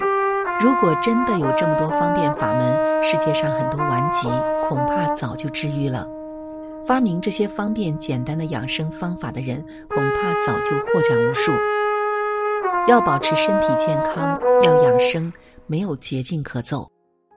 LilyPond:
\new Staff \with { instrumentName = "trombone" } { \time 4/4 \tempo 4 = 127 g'4 f'2 dis'4 | d'4 dis'2. | f'4 dis'4 d'4 dis'4~ | dis'1~ |
dis'1~ | dis'4 gis'2 ais'4 | gis'2~ gis'8. fis'16 f'4 | dis'2 cis'8 b4. | }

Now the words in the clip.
如果真的有这么多方便法门，世界上很多顽疾恐怕早就治愈了。发明这些方便简单的养生方法的人，恐怕早就获奖无数。要保持身体健康，要养生，没有捷径可走，